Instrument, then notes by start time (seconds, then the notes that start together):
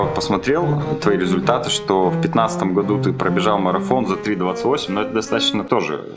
double bass
0.00 D#3
0.61 D3
0.82 D#3
1.02 F3
1.23 G3
1.44 D#3
1.64 G#3
2.03 E3
2.41 F3
2.81 C3
3.24 F3
3.65 G3
4.07 G#3
4.46 A#3
4.85 C4
5.26 C#4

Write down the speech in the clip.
вот посмотрел твои результаты, что в 2015 году ты пробежал марафон за 3.28, но это достаточно тоже